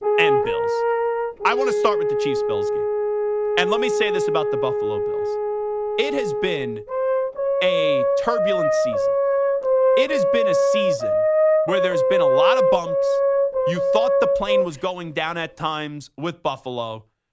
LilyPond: \new Staff \with { instrumentName = "horn" } { \time 4/4 \tempo 4 = 131 gis'4 ais'2 gis'4~ | gis'1~ | gis'1~ | gis'2. c''4 |
cis''2 dis''4. cis''8~ | cis''4 c''4 cis''2 | dis''4. cis''8 c''2 | cis''4. c''8 cis''4. c''8 | }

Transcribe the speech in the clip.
and Bills. I want to start with the Chiefs Bills game. And let me say this about the Buffalo Bills it has been a turbulent season. It has been a season where there's been a lot of bumps. You thought the plane was going down at times with Buffalo